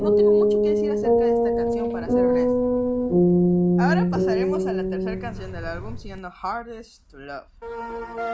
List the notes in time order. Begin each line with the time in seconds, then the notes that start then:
0.00 G#3
1.03 A#3
2.08 B3
3.09 F3
4.14 F#3